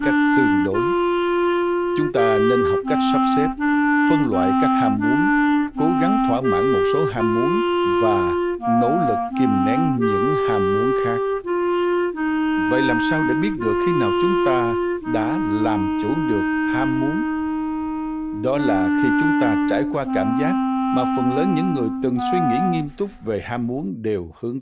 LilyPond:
\new Staff \with { instrumentName = "clarinet" } { \time 4/4 \tempo 4 = 84 d'4 f'2 g'4 | c'4 d'4 c'4 d'4 | c'4 g'4 f'2 | ais4 c'4 g'2 |
f'4 dis'2 f'4~ | f'4 dis'2.~ | dis'2 d'2 | c'2. b4 | }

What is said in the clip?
cách tương đối. Chúng ta nên học cách sắp xếp, phân loại các ham muốn, cố gắng thỏa mãn một số ham muốn và nỗ lực kìm nén những ham muốn khác. Vậy làm sao để biết được khi nào chúng ta đã làm chủ được ham muốn? Đó là khi chúng ta trải qua cảm giác mà phần lớn những người từng suy nghĩ nghiêm túc về ham muốn đều hướng